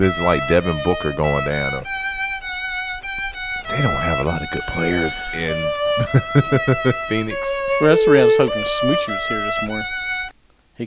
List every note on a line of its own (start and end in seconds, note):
0.02 0.60 E5
0.60 1.20 D#5
1.23 1.50 E5
1.50 1.80 F#5
1.84 2.40 G5
2.40 3.01 F#5
3.02 3.33 G5
3.33 3.64 F#5
3.64 4.25 E5
4.26 5.47 F#5
5.47 6.06 D5
6.06 7.27 E5
7.29 7.88 C#5
7.88 8.47 A4
8.47 9.07 D5
9.07 9.68 E5
9.69 10.29 F#5